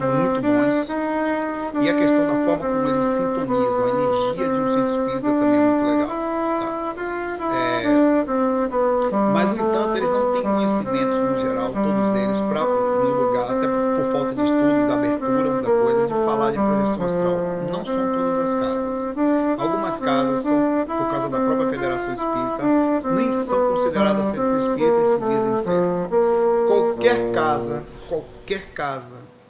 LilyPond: \new Staff \with { instrumentName = "bassoon" } { \time 4/4 \tempo 4 = 69 c'8 d'8 dis'4 d'4 c'4 | b4 c'4 d'4 e'4 | f'8 e'8 d'8 c'8 b8 g8 a8 b8 | g8 c'4 g4 b4 c'8~ |
c'8 d'4 c'8 ais8 a8 g8 f8~ | f8 c'4. d'8 e'8 c'8 d'8 | e'8 c'8 f'8 e'8 d'8 c'8 b8 g8 | c'8 ais8 a8 f8 ais4 ais,4 | }